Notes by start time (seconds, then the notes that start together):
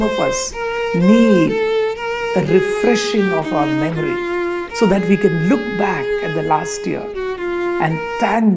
0.00 C5
0.52 A#4
1.00 C5
1.47 A4
1.95 A#4
2.46 G#4
3.17 G4
3.43 D#4
3.95 F4
4.69 A#4
4.96 G#4
7.14 F#4
7.38 F4
7.89 A#4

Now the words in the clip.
of us need a refreshing of our memory so that we can look back at the last year and thank